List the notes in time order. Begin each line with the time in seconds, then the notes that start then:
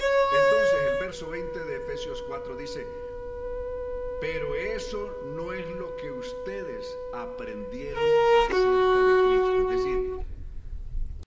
0.00 C#5
1.10 B4
7.94 A#4
8.51 F#4